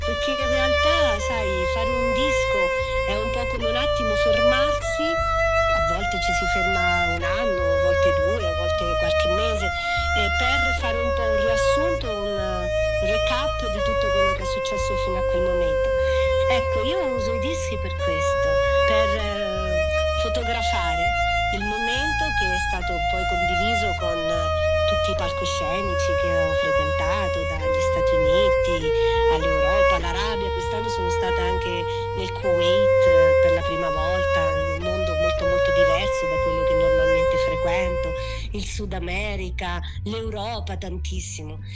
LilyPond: \new Staff \with { instrumentName = "violin" } { \time 4/4 \tempo 4 = 50 d''4 c''2 d''4 | e''4 f''4 cis''4 dis''4 | f''4 cis''4 dis''4. cis''8 | c''2. cis''4 |
dis''4 f''4 gis''4 f''4 | dis''4 cis''2 c''4 | ais'8 cis''8 ais'2 c''4 | cis''4 dis''8 cis''8 c''2 | }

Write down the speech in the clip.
Perché in realtà, sai, fare un disco è un po' come un attimo fermarsi a volte ci si ferma un anno, a volte due, a volte qualche mese, eh, per fare un po' un riassunto, un recap di tutto quello che è successo fino a quel momento. Ecco, io uso i dischi per questo, per uh, fotografare il momento che è stato poi condiviso con uh, tutti i palcoscenici che ho frequentato, dagli Stati Uniti all'Europa, all'Arabia, quest'anno sono stata anche nel Kuwait per la prima volta, un mondo molto molto diverso da quello che normalmente frequento, il Sud America, l'Europa tantissimo.